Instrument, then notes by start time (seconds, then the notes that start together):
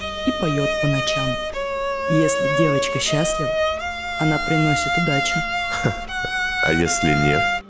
violin
0.00 D#5
1.53 C#5
3.05 D#5
3.79 F5
6.08 F#5
6.84 F5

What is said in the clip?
и поет по ночам. Если девочка счастлива, она приносит удачу. А если нет?